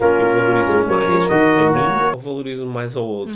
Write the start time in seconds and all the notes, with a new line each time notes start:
0.00 A#3 C#4 F4 A#4
0.67 G#3
0.87 F#3 A#4 C#5
1.07 F3
1.28 D#3 F#4 D#5
1.73 A#3 C#5